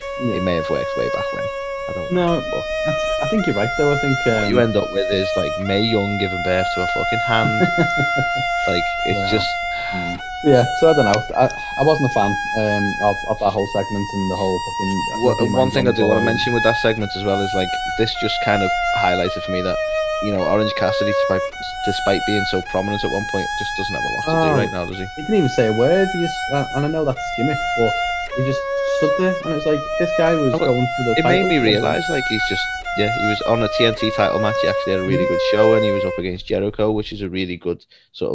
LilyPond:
\new Staff \with { instrumentName = "violin" } { \time 4/4 \tempo 4 = 53 cis''2 dis''4 f''4 | dis''4 f''2.~ | f''4 fis''4 gis''2 | ais''2 gis''4 fis''4 |
f''4 dis''4 cis''4 fis''4 | gis''2 fis''2 | f''4 cis''4 dis''4 f''4 | fis''4 f''8 dis''8 cis''4 c''4 | }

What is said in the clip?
yeah. it may have worked way back when. I don't know. No, but I, th- I think you're right though. I think um, what you end up with is like Mae Young giving birth to a fucking hand. like it's Wow. just Mm. Yeah, so I don't know. I, I wasn't a fan um, of, of that whole segment and the whole fucking. What, Be one thing I do want to mention with that segment as well is like this just kind of highlighted for me that you know Orange Cassidy, despite despite being so prominent at one point, just doesn't have a lot to do Oh. right now, does he? He didn't even say a word. He just, uh, and I know that's gimmick, but he just stood there, and it was like this guy was Oh, going for the. It made me for one week. realize like he's just yeah he was on a TNT title match. He actually had a Mm. really good show and he was up against Jericho, which is a really good sort